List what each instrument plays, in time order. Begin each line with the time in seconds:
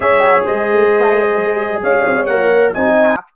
0.00 tuba C#4, trombone G#4, horn C#5, trumpet E5
0.45 tuba G#3, horn C5, trumpet D#5
1.82 tuba C#4, horn C#5, trumpet F5
2.05 tuba C4
2.25 tuba A#3, trombone A#4, trumpet F#5
2.73 tuba C4, trombone D#4, horn D#5, trumpet G#5